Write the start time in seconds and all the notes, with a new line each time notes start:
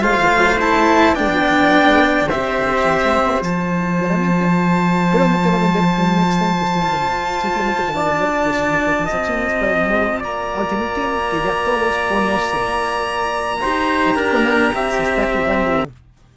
0.00 A3 F4 C5 F5
0.59 E4 A5
1.12 B3 D4 D5 G5
2.27 C4 G4 C5 E5
3.40 F3 F4 A5
6.81 F4
7.93 D4 D5
9.05 C4 D#5
10.19 A#3 D5 A#5
13.61 D#4 G4 C5
14.15 D4 A#4
14.73 C4 E5